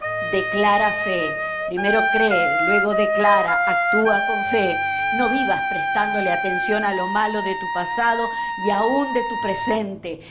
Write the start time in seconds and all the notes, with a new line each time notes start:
0.01 D#5
1.76 G5
2.29 F5
2.90 D#5
3.47 F5
4.04 G5
6.90 A#5